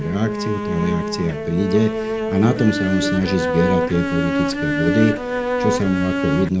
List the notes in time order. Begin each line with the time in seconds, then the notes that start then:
0.00 G#3
1.31 A3
2.56 D4
3.25 B3
3.91 C#4
4.54 D4
5.16 B3
5.82 C#4